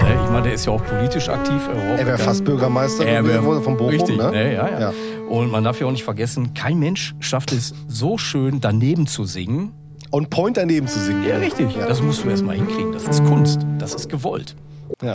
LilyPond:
\new Staff \with { instrumentName = "double bass" } { \time 4/4 \tempo 4 = 138 fis2 b4 cis'4 | d'4 g4 a2~ | a1~ | a2 d2~ |
d1~ | d1~ | d4 d'4. c'8 ais8 a8 | g4 a4 d2 | }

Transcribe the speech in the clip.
Ne, ich meine, der ist ja auch politisch aktiv. Er, auch Er wäre fast Bürgermeister Er wär- von Bochum, richtig, ne? ne? Ja, ja. Ja. Und man darf ja auch nicht vergessen, kein Mensch schafft es so schön daneben zu singen. Und Point daneben zu singen. Ja, richtig. Ja. Das musst du erst mal hinkriegen. Das ist Kunst. Das ist gewollt. Ja.